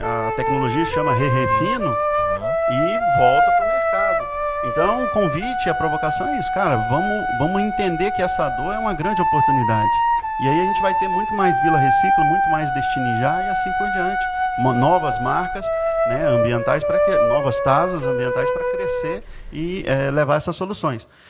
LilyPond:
\new Staff \with { instrumentName = "flute" } { \time 4/4 \tempo 4 = 100 a'4. b'8 c''4 d''4 | e''4 f''4 e''4 d''4~ | d''4 fis''2.~ | fis''2. a''4 |
ais''4 a''2 g''4~ | g''4 fis''2.~ | fis''2 e''4 d''8 cis''8 | d''4 cis''4 b'2 | }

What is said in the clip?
A tecnologia chama re-refino uhum. uhum. e volta para o mercado. Então, o convite, a provocação é isso. Cara, vamos, vamos entender que essa dor é uma grande oportunidade. E aí a gente vai ter muito mais Vila Recicla, muito mais Destiny Já e assim por diante. Novas marcas né, ambientais, para que, novas tasas ambientais para crescer e é, levar essas soluções.